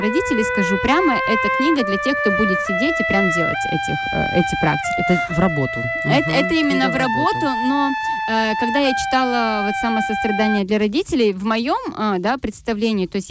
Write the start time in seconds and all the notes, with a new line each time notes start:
0.00 B4
0.87 C5
1.78 D5
2.66 E5
3.53 G5
4.83 F5
5.29 E5
7.04 A5
8.84 G5